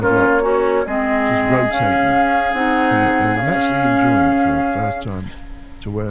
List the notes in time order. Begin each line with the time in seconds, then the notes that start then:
0.00 A#3 C#4 F4 C#5
0.41 C#4 F#4
0.86 G#3 C4 G#4 D#5
1.68 C#4 F5
2.53 C4 D#4 F#5
3.37 C#4 F5